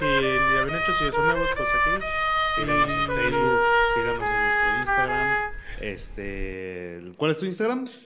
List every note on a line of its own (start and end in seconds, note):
0.00 0.21 C5
0.21 0.66 D5
0.67 1.11 D#5
1.12 1.34 A#4
1.34 1.55 C5
1.55 1.99 D5
2.00 2.66 D#5
2.67 2.87 D5
2.87 3.08 D#5
3.08 3.30 B4
3.31 4.19 A#4
4.20 4.86 G#4
4.86 5.07 G4
5.07 5.51 G#4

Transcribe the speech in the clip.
Y ya habían hecho, si son nuevos, pues aquí. síganos Y- en Facebook, síganos en nuestro Instagram. Este, ¿cuál es tu Instagram?